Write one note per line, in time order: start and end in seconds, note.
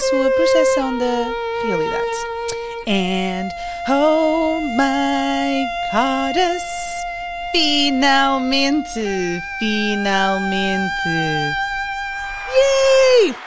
0.00 0.82 C5
0.82 2.86 A#4
2.86 9.03 F5
9.04 13.14 G5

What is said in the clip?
sua percepção da realidade. And oh my goddess! Finalmente! Finalmente! Yay!